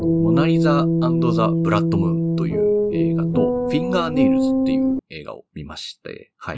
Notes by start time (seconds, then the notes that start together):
0.00 E3
2.50 G#3
2.91 E3
3.33 B3
4.14 C4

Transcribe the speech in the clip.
モナリザザ・ブラッドムーンという映画と、フィンガーネイルズっていう映画を見まして、はい。